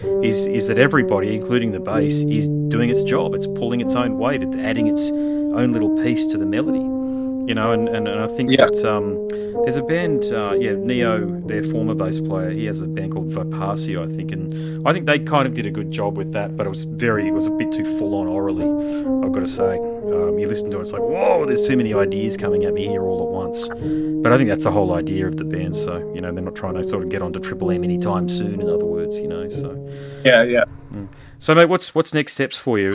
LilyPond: \new Staff \with { instrumentName = "tuba" } { \time 4/4 \tempo 4 = 63 g4 fis4 d4 g4 | c'4 d'4 dis'4 c'4 | ais4 gis4 ais8 gis8 g8 f8 | dis1~ |
dis2 dis'4. d'8 | c'8 ais8 gis4 ais8 gis8 g8 gis8 | ais4 dis2 gis4 | fis4 f4 gis4 cis4 | }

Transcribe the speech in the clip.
is is that everybody, including the bass, is doing its job. It's pulling its own weight. It's adding its own little piece to the melody you know, and, and, and I think Yeah. that um, there's a band, uh, yeah, Neo, their former bass player, he has a band called Vipasio, I think, and I think they kind of did a good job with that, but it was very, it was a bit too full on orally, I've got to say. Um, you listen to it, it's like, whoa, there's too many ideas coming at me here all at once. But I think that's the whole idea of the band, so, you know, they're not trying to sort of get onto Triple M anytime soon, in other words, you know, so. Yeah, yeah. So, mate, what's what's next steps for you?